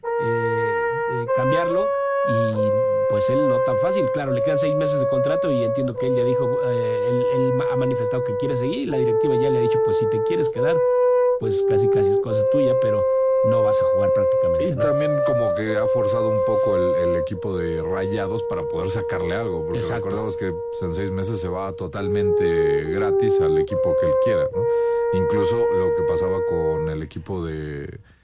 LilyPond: \new Staff \with { instrumentName = "horn" } { \time 4/4 \tempo 4 = 71 ais'4. c''8 cis''4 c''4~ | c''4 cis''2 b'4~ | b'2~ b'8 a'4.~ | a'8 b'4 g'4 c''4.~ |
c''4. d''4 c''4.~ | c''8 ais'2.~ ais'8~ | ais'2 gis'4 g'4 | c''4 ais'2. | }